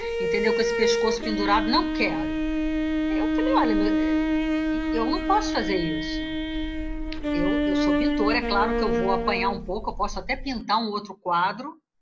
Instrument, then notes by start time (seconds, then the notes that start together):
viola
0.00 A#4
1.21 D#4
7.22 D4
8.39 A#3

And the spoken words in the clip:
entendeu? Com esse pescoço pendurado. Não quero. Eu falei, olha, eu não posso fazer isso. Eu, eu sou pintora, é claro que eu vou apanhar um pouco, eu posso até pintar um outro quadro,